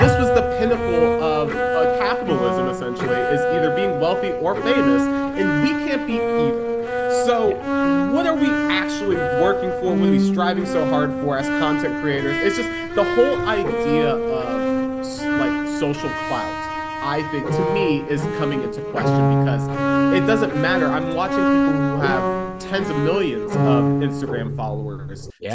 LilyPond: \new Staff \with { instrumentName = "double bass" } { \time 4/4 \tempo 4 = 79 b4 ais4 b4 fis4 | b2 cis'4 d'4 | ais4 b4 cis'4 d'4 | b4 g4 c'4 d'4 |
e'4 f'4 ais4 c'4 | d'4 dis'2 dis4 | gis4 cis4 cis'4 c'4 | cis'4 fis4 gis4 cis4 | }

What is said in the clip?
this was the pinnacle of uh, capitalism essentially is either being wealthy or famous and we can't be either so yeah. what are we actually working for what are we striving so hard for as content creators it's just the whole idea of like social clout i think to me is coming into question because it doesn't matter i'm watching people who have tens of millions of instagram followers yeah.